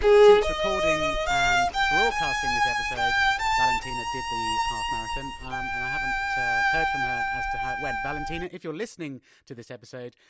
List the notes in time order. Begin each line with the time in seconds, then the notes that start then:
0.02 G#4
0.42 D#5
1.26 F5
1.73 G5
2.10 G#5
2.96 G5
3.38 A5
3.81 A#5
5.50 G5